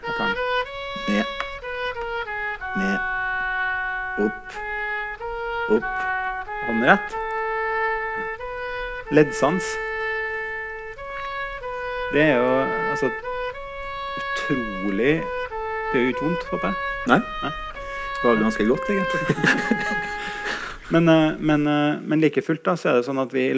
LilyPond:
\new Staff \with { instrumentName = "oboe" } { \time 4/4 \tempo 4 = 93 ais'8 b'8 cis''4. b'8 ais'8 gis'8 | fis'2. gis'4 | ais'4 fis'4 gis'4 a'4~ | a'4 b'4 a'2~ |
a'4 cis''4 b'4 a'4~ | a'8 b'8 cis''2~ cis''8 b'8 | a'4 b'8 cis''4 dis''4 cis''8~ | cis''4 c''4 gis'2 | }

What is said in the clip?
Jeg tar den. Ned. Ned. Opp. Opp. Hånden rett? Ja. Leddsans. Det er jo altså utrolig Det gjør jo ikke vondt, håper jeg. Nei. Nei. Det var ganske godt, egentlig. Men, eh, men, eh, men like fullt da, så er det sånn at vi i